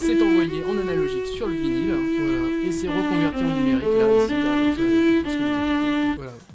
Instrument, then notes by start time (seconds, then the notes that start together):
viola
0.01 E4
0.48 F#4
1.45 E4
2.87 D4
3.32 C4
3.81 A3
4.29 D4
4.77 E4
5.24 D4